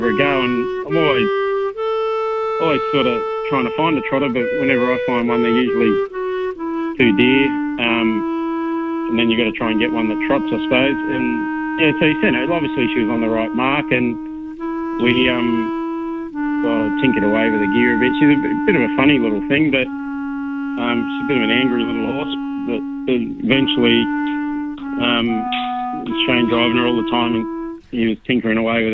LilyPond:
\new Staff \with { instrumentName = "clarinet" } { \time 4/4 \tempo 4 = 69 fis'4 g'4 a'2~ | a'4 b'4 a'8 g'8 fis'8 e'8 | d'4 e'2 dis'4~ | dis'1~ |
dis'8. e'2 d'4~ d'16~ | d'2~ d'8. cis'4~ cis'16~ | cis'2. d'4~ | d'8 cis'8 b4 e'2 | }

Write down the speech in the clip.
her a go, and I'm always, always sort of trying to find a trotter, but whenever I find one, they're usually too dear. Um, and then you've got to try and get one that trots, I suppose. And yeah, so he sent her. Obviously, she was on the right mark, and we um, well, tinkered away with the gear a bit. She's a bit of a funny little thing, but um, she's a bit of an angry little horse. But eventually, um, Shane driving her all the time, and he was tinkering away with